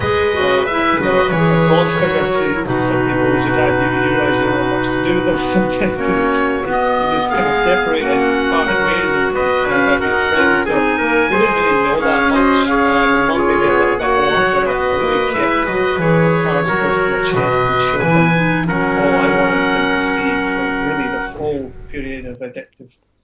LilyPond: <<
  \new Staff \with { instrumentName = "oboe" } { \time 4/4 \tempo 4 = 90 dis''4 e''8 dis''8 cis''2 | b'1~ | b'4 cis''4 dis''4 f''4 | fis''2 dis''8 f''8 fis''4 |
gis''2 f''8 dis''8 f''4 | cis''4 fis''4 dis''4 e''8 dis''8 | cis''2 dis''4 gis''4 | fis''1 | }
  \new Staff \with { instrumentName = "trumpet" } { \time 4/4 b'2.~ b'8 ais'8 | fis'1~ | fis'2. gis'4 | fis'4 ais'4 b'4 ais'4 |
gis'8 ais'8 c''4 cis''8 c''8 cis''4 | gis'4 cis''4 b'2~ | b'4 ais'4 b'2 | ais'1 | }
  \new Staff \with { instrumentName = "clarinet" } { \time 4/4 gis'8 fis'8 e'8 fis'8 gis'4 fis'8. e'16 | dis'1~ | dis'4 cis'4 b2 | cis'4 fis'2~ fis'8 f'8 |
dis'4 gis'4. fis'8 gis'4 | f'4 fis'2 e'8 fis'8 | gis'4 fis'2 e'8 dis'8 | cis'1 | }
  \new Staff \with { instrumentName = "double bass" } { \time 4/4 gis4. fis8 e4 fis4 | b,1 | b4 ais4 b4 gis4 | ais4 fis4 b8 cis'8 dis'8 cis'8 |
c'8 ais8 gis4 cis'2~ | cis'8 b8 ais8 fis8 b8 ais8 gis8 fis8 | e4 fis4 b,4 e4 | fis1 | }
>>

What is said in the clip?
uh, you know, a, a, god figure to, to some people was your dad, you, you realize you don't want much to do with them sometimes, and you, you just kind of separated, parted ways, and, and hang about with your friends. So they didn't really know that much. Uh, my mum maybe a little bit more, but I, I really kept my cards close to my chest and showed them all I wanted them to see for really the whole period of addictive